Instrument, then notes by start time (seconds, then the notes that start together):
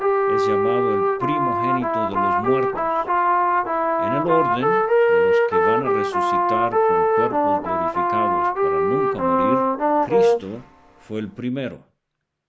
trombone
0.00 G4
1.20 F4
1.81 E4
2.14 F4
2.43 G4
2.75 E4
3.06 F4
3.65 E4
4.28 F4
4.61 A4
4.88 A#4
5.51 A4
5.84 G4
6.13 F4
6.71 A4
7.31 D4
7.65 E4
7.94 F4
8.55 G4
9.18 C4
9.78 D4
10.08 A#3